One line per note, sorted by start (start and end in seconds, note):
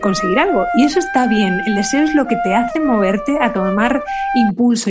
0.00 0.45 D#5
0.45 0.90 F5
0.91 2.25 G5
2.25 2.69 F5
2.69 3.14 D#5
3.15 4.05 D5
4.05 4.50 G5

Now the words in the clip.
conseguir algo y eso está bien, el deseo es lo que te hace moverte a tomar impulso,